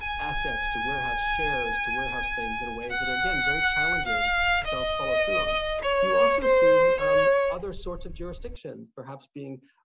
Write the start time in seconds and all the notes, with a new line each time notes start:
0.00 G#5
2.89 F#5
4.05 F5
4.64 D#5
5.83 C#5
6.41 C5
6.98 C#5